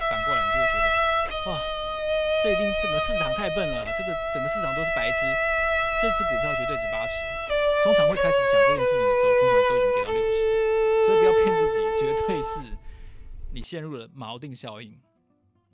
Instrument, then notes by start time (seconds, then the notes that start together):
violin
0.00 E5
1.30 D#5
3.86 E5
7.49 D5
8.15 C#5
8.77 B4
10.06 A4